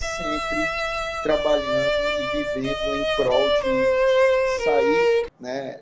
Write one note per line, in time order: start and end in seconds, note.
0.01 1.29 E5
1.29 2.60 D5
2.64 3.30 D#5
3.31 3.61 D5
3.61 4.58 C5
4.58 5.24 A#4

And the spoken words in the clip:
sempre trabalhando e vivendo em prol de sair né,